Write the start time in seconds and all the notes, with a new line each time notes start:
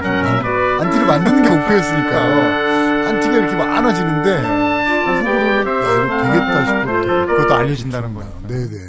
0.00 F#3 C#4 A#4 F#5
0.23 E5
0.41 B3 F#4 B4 D5
0.81 C#4 E4 A4 E5
1.20 D4 F#5
2.03 D3
4.42 D4 A5
4.84 F4 D5
5.04 C4
5.22 B3 G4 G5
5.64 C4 C5 E5
5.85 A#3
6.06 A3 C4 F5
6.24 G3 A#4
6.45 F3 A4
6.65 G3 A#4
6.85 A3 F4 C5
7.07 F3 A4
7.26 A#3 A#4 D5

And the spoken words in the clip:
많- 어. 안티를 만드는 게 목표였으니까요. 어. 안티가 이렇게 많아지는데 네. 어, 속으로는 야 이거 되겠다 싶었던 어, 그것도 알려진다는. 거니까. 네네.